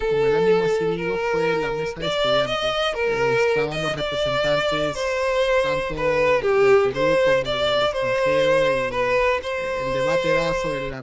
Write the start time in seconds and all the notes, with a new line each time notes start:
0.00 A4
0.97 A#4
2.01 D5
2.47 D#5
2.94 A#4
3.71 D#5
3.97 D5
4.94 C5
5.97 B4
6.42 G4
6.94 C5
7.45 D5
7.92 C5
8.91 B4
9.42 C5